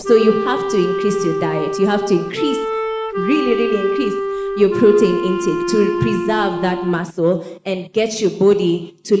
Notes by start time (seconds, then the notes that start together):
0.03 G4
2.34 A4
3.12 G4
4.68 F4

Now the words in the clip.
So you have to increase your diet. You have to increase, really, really increase your protein intake to preserve that muscle and get your body to